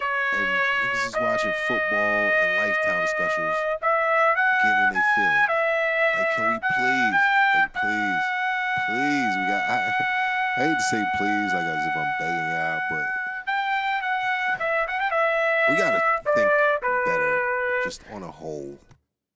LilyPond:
\new Staff \with { instrumentName = "trumpet" } { \time 4/4 \tempo 4 = 107 cis''2 dis''2~ | dis''2~ dis''8. e''4 fis''16~ | fis''8. gis''4 e''2 fis''16~ | fis''8. g''4 fis''2~ fis''16~ |
fis''1~ | fis''1 | g''4 fis''4 e''8 fis''16 g''16 e''4~ | e''4 d''4 b'2 | }